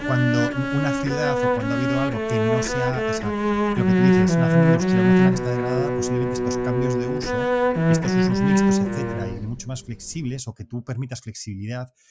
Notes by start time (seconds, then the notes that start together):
0.00 D4
0.52 C#4
1.08 B3
1.61 C#4
2.12 A3
2.67 B3
2.94 A3
3.22 G#3
3.76 F#3
4.28 E3
4.79 F#3
5.34 B2
7.25 B3
7.75 E3
8.05 F#3
8.30 G3
8.84 A#2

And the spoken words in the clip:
cuando una ciudad o cuando ha habido algo que no sea, esa, que lo que tú dices, una zona industrial, una zona que está degradada, posiblemente estos cambios de uso y estos usos mixtos, etcétera, y mucho más flexibles o que tú permitas flexibilidad,